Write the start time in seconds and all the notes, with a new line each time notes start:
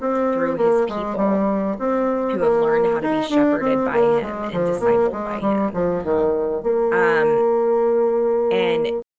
0.00 C4
0.57 A#3
0.89 G#3
1.16 G3
1.78 C4
2.40 A#3
3.01 D#4
3.29 D4
3.59 C4
3.92 A#3
4.21 G#3
4.52 F3
4.79 A#3
5.12 G#3
5.40 G3
5.73 F3
6.03 D#3
6.63 A#3